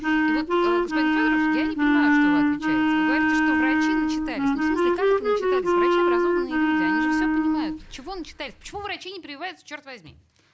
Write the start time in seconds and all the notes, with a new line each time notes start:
0.00 D#4
0.47 F4
0.87 D#4
1.75 D4
2.59 D#4
4.34 C#4
4.55 D#4
4.74 F4
4.98 G4
5.21 G#4
5.39 F#4
5.63 F4
6.46 D#4